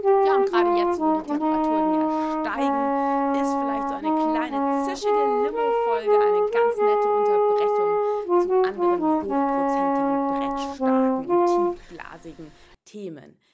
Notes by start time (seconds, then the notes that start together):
0.00 G4
0.48 F4
0.96 D#4
1.25 D4
1.37 D#4
2.51 C#4
4.00 D#4
4.47 C#4
5.00 G#4
5.52 A#4
6.01 G#4
6.50 A#4
6.74 G#4
8.24 F4
8.45 F#4
8.74 F4
8.97 D#4
9.25 C#4
10.76 C4
11.24 F4